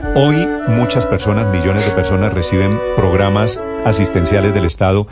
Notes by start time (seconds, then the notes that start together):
0.00 D4 A4 F#5
0.59 C#4 B4 E5
1.19 B3 C#4 C#5 F#5
1.76 A#3
2.34 B3 F#4 B4 D5
3.54 C#4 E4 A4 E5
4.13 G4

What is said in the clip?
Hoy muchas personas, millones de personas reciben programas asistenciales del Estado.